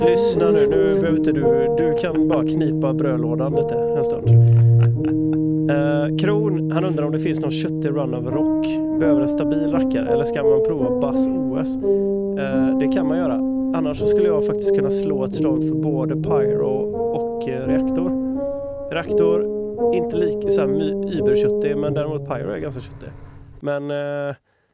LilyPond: \new Staff \with { instrumentName = "tuba" } { \time 4/4 \tempo 4 = 85 ais8 gis8 g8 dis8 ais4 dis4~ | dis4 ais4 ais,4 dis4~ | dis2.~ dis8. dis'16~ | dis'8. d'4 c'8 ais8 a8 b8 c'16~ |
c'8. g4 c'2 gis16~ | gis8. g4 dis4~ dis16 gis4 | ais4 c'4 cis'4 gis4 | ais8 gis8 g4 gis4 cis4 | }